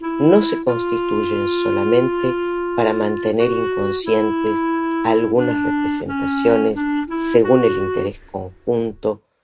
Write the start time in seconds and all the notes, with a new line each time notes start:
0.00 E4
0.65 F4
3.36 F#4
4.03 E4
5.35 D4
6.05 C#4
6.73 D4
7.07 E4
7.41 F#4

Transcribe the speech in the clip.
no se constituyen solamente para mantener inconscientes algunas representaciones según el interés conjunto